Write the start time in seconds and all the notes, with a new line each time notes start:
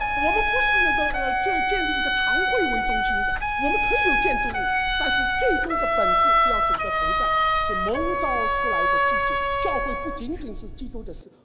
0.00 G#5
1.13 F#5
3.40 G#5
4.53 F#5
5.69 E5
6.78 D#5
7.93 C#5